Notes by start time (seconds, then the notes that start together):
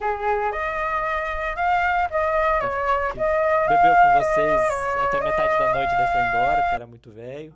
0.00 G#4
0.51 D#5
1.56 F5
2.10 D#5
2.60 C#5
3.17 D#5
3.67 F5
4.19 D#5
4.69 C#5
5.21 D#5
5.73 F5